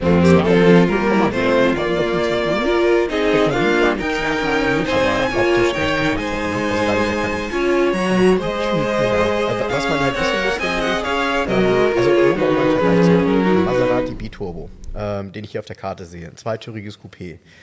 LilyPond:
<<
  \new Staff \with { instrumentName = "violin" } { \time 4/4 \tempo 4 = 136 f'8 g'8 a'4 ais'4 c''4 | d''2. dis''4 | f''4 g''2 gis''4~ | gis''4 g''4 gis''2~ |
gis''2 ais''4 dis''4~ | dis''2 f''4 fis''4 | gis''8 fis''8 f''4 dis''4 cis''4 | b'2 ais'4 b'4 | }
  \new Staff \with { instrumentName = "violin" } { \time 4/4 c'4 f'4. e'8 f'4~ | f'2 ais'4 gis'4 | f'4 ais'2 c''4 | cis''2 c''2~ |
c''4 cis''2 c''4~ | c''2 cis''2 | dis''4 cis''4 ais'4. gis'8 | fis'4 gis'4. fis'4. | }
  \new Staff \with { instrumentName = "viola" } { \time 4/4 a8 ais8 c'4 ais4 c'4 | ais2 f'4 dis'4 | ais4 dis'2. | f'4 dis'2.~ |
dis'4 f'4 fis'4 gis'4~ | gis'2. ais'4 | gis'2 fis'4 f'4 | dis'4 cis'4. dis'16 e'16 dis'4 | }
  \new Staff \with { instrumentName = "cello" } { \time 4/4 f,4 f4 g4 a4 | ais2. c'4 | d'4 dis'4 cis'4 c'4 | ais4 dis4 gis2~ |
gis4 cis'4 fis4 gis4~ | gis2 cis'4 c'8 ais8 | c'4 cis'4 fis8 gis8 ais4 | dis4 f4 fis4 b,4 | }
>>